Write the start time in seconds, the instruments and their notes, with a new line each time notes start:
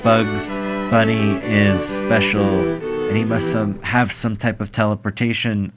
0.00 cello B3, viola D4, violin F#4 F#5
0.25 cello A3
0.46 cello G3, violin B4 E5
0.93 cello A3, viola C#4, violin A4
1.17 violin G4
1.41 cello D3, viola D4, violin F#4 D5
1.87 cello G3, violin G4 B4
2.33 cello F#3, violin B3 G4, viola E4
2.56 cello E3
2.80 cello D#3, viola B3, violin F#4 A4
3.27 cello E3, violin E4 G4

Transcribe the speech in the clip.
Bugs Bunny is special and he must um, have some type of teleportation